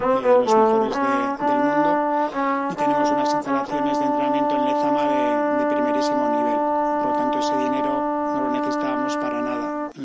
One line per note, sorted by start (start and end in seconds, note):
0.00 0.23 C4
0.23 0.44 B3
0.44 0.91 A3
0.93 1.39 C#4
1.39 2.31 D4
2.32 2.75 C#4
2.75 3.44 D4
3.44 3.67 C#4
3.69 9.92 D4